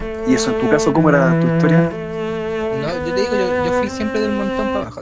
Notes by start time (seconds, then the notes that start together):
0.00 A3
0.97 E3
1.91 A3
2.90 B3
3.87 C4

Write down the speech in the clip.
y eso, en tu caso, ¿cómo era tu historia? No, yo te digo, yo, yo fui siempre del montón para abajo.